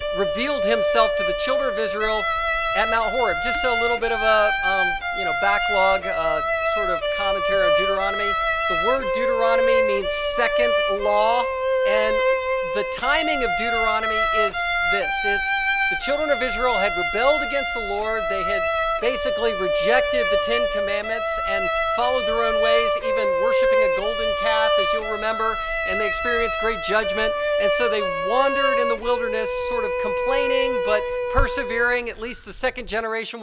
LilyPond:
\new Staff \with { instrumentName = "violin" } { \time 4/4 \tempo 4 = 60 d''2 e''4 f''4 | g''4 f''4 e''4 d''4 | e''4 c''4 d''4 c''4~ | c''4 f''4 e''8 f''8 g''4 |
f''2 e''4 d''4~ | d''4 e''4 d''4 c''4 | d''4 e''2 d''4 | cis''4 b'2. | }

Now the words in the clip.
revealed himself to the children of Israel at Mount Horeb. Just a little bit of a um, you know backlog uh, sort of commentary on Deuteronomy. The word Deuteronomy means second law, and the timing of Deuteronomy is this: it's the children of Israel had rebelled against the Lord. They had basically rejected the Ten Commandments and followed their own ways, even worshiping a golden calf, as you'll remember, and they experienced great judgment. And so they wandered in the wilderness, sort of complaining, but persevering. At least the second generation